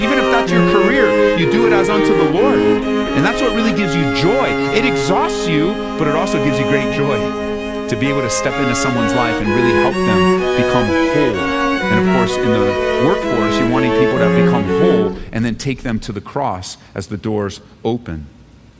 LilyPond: <<
  \new Staff \with { instrumentName = "violin" } { \time 4/4 \tempo 4 = 127 dis''4 cis''4 c''4 ais'4~ | ais'4 gis'4 dis''2 | f''2. dis''4~ | dis''1~ |
dis''2 f''4 fis''4 | gis''4 ais''4 gis''2 | fis''4. e''8 dis''2 | e''4 cis''2 a'4 | }
  \new Staff \with { instrumentName = "violin" } { \time 4/4 c''8 ais'8 gis'2. | g'4 dis'4 gis'2~ | gis'1~ | gis'1~ |
gis'4 c''4 cis''2 | b'4 cis''4 dis''4 b'4 | cis''4 b'8 ais'8 b'2~ | b'4 a'4 gis'4 fis'4 | }
  \new Staff \with { instrumentName = "viola" } { \time 4/4 g'4 f'4 dis'4 f'4 | dis'8 cis'8 c'4. cis'8 dis'8 c'8 | cis'2. c'4~ | c'1~ |
c'4 gis'2 cis'8 dis'8 | f'4 fis'2 e'8 dis'8 | cis'4 fis'2. | e'2 cis'2 | }
  \new Staff \with { instrumentName = "cello" } { \time 4/4 c'4 f8 g8 gis4 cis4 | dis4 gis,4 gis8 ais8 c'8 gis8 | cis'4 cis2 gis4~ | gis1~ |
gis2 cis'4 ais4 | gis4 fis4 b4 e'4 | ais4 fis4 b4 a4 | gis4 a4 f4 fis4 | }
>>